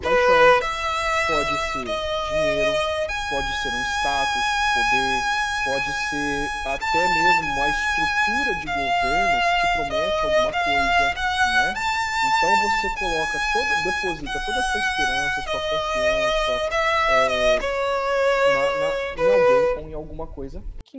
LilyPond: \new Staff \with { instrumentName = "violin" } { \time 4/4 \tempo 4 = 97 b'4 e''2 dis''4~ | dis''4 gis''2.~ | gis''2. a''4 | gis''2 f''2 |
dis''4 f''4 fis''4 a''4~ | a''4 gis''2 fis''4~ | fis''4 dis''2 e''4 | dis''8 cis''2~ cis''8 b'4 | }